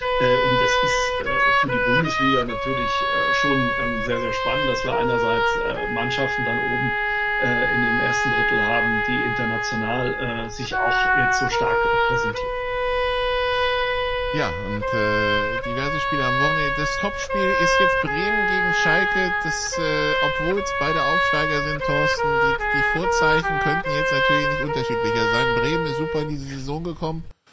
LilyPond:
\new Staff \with { instrumentName = "oboe" } { \time 4/4 \tempo 4 = 73 b'4. cis''8 b'8 dis''8 cis''4~ | cis''4 c''4 ais'4 gis'4~ | gis'1~ | gis'4 fis'4 ais'4 b'4~ |
b'2 c''4 cis''4~ | cis''4 c''4 gis'2 | c''4 cis''4. c''8 ais'8 gis'8 | ais'8 g'8 c''4 ais'2 | }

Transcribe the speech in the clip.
Äh, und das ist äh, für die Bundesliga natürlich äh, schon ähm, sehr, sehr spannend, dass wir einerseits äh, Mannschaften dann oben äh, in dem ersten Drittel haben, die international äh, sich auch jetzt so stark präsentieren. Ja, und äh, diverse Spiele am Wochenende. Das Topspiel ist jetzt Bremen gegen Schalke. Das, äh, obwohl es beide Aufsteiger sind, Thorsten, die, die Vorzeichen könnten jetzt natürlich nicht unterschiedlicher sein. Bremen ist super in diese Saison gekommen